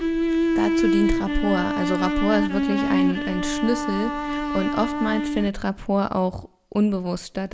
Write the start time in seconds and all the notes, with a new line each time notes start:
0.00 E4
1.26 D4
2.49 C#4
3.14 D4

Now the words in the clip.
dazu dient Rapport. Also Rapport ist wirklich ein, ein Schlüssel und oftmals findet Rapport auch unbewusst statt.